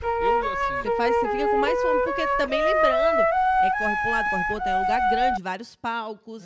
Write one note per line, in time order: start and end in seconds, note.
0.02 0.42 A#4
0.42 0.83 C#5
0.85 1.24 A#4
1.24 1.65 G#4
1.65 2.05 B4
2.05 2.47 C#5
2.49 2.91 D#5
2.91 3.31 E5
3.31 3.72 F#5
3.72 4.55 G#5
4.57 5.37 F#5